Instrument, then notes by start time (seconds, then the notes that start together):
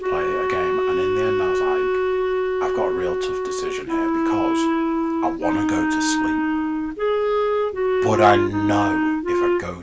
clarinet
0.00 F#4
3.86 E4
5.38 D#4
6.96 G#4
7.72 F#4
8.10 F4
8.49 D#4
9.22 F4